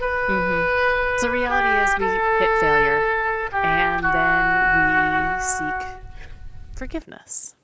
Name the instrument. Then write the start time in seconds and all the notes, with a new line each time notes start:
oboe
0.00 B4
1.49 G4
2.00 A4
3.52 G4
4.02 F#4